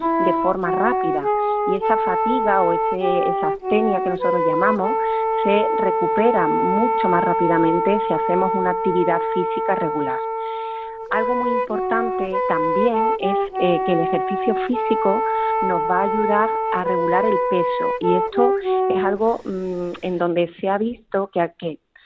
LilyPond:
\new Staff \with { instrumentName = "saxophone" } { \time 4/4 \tempo 4 = 100 e'4 fis'4 gis'4 a'4~ | a'4 g'4 fis'4 b'4 | a'1~ | a'1~ |
a'2~ a'8 b'4 fis'8~ | fis'8 b'4 a'8 g'8 fis'4.~ | fis'8 a'2.~ a'8 | b'2 a'8 g'8 fis'4 | }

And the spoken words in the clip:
de forma rápida. Y esa fatiga o ese, esa astenia que nosotros llamamos se recupera mucho más rápidamente si hacemos una actividad física regular. Algo muy importante también es eh, que el ejercicio físico nos va a ayudar a regular el peso y esto es algo mm, en donde se ha visto que, que